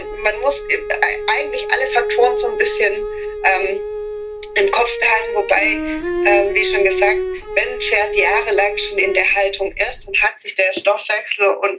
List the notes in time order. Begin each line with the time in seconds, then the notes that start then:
0.00 G#4
4.64 A#4
5.56 D#4
6.02 F4
6.45 F#4
7.41 G#4
9.00 F#4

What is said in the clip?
man muss äh, eigentlich alle Faktoren so ein bisschen ähm, im Kopf behalten, wobei ähm, wie schon gesagt, wenn ein Pferd jahrelang schon in der Haltung ist, dann hat sich der Stoffwechsel und